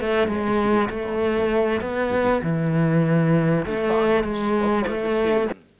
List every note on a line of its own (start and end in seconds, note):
0.00 0.27 A3
0.27 0.88 G#3
0.89 1.80 A3
1.80 2.42 B3
2.42 3.65 E3
3.65 4.23 A3
4.23 4.85 G#3
4.86 5.48 A3